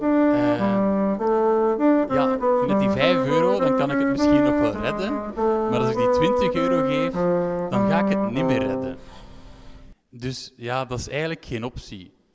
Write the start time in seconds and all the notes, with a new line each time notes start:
0.00 D4
0.58 G3
1.18 A3
1.77 D4
2.08 C4
2.39 B3
2.67 G3
2.99 C4
3.26 B3
3.58 C4
3.86 C#4
4.16 D4
4.73 G#3
5.36 A3
5.93 B3
6.53 C4
7.13 F3
7.71 G3
8.33 C3